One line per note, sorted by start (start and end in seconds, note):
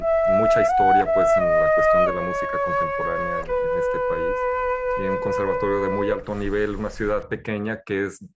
0.00 0.68 E5
0.68 1.03 F#5
1.05 1.39 E5
1.39 2.06 D#5
2.06 3.44 C#5
3.47 6.23 B4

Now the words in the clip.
mucha historia pues en la cuestión de la música contemporánea en, en este país. y un conservatorio de muy alto nivel, una ciudad pequeña que es